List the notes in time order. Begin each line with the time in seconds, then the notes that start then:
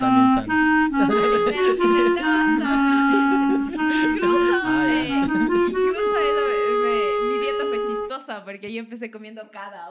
0.00 C4
0.46 D#4
0.90 C#4
1.08 G#4
1.54 F#4
1.76 F4
2.19 D#4
2.61 C#4
3.74 D#4
4.18 F4
4.60 D#4
5.05 C#4
5.26 D#4
5.48 F4
5.71 F#4
5.94 G#4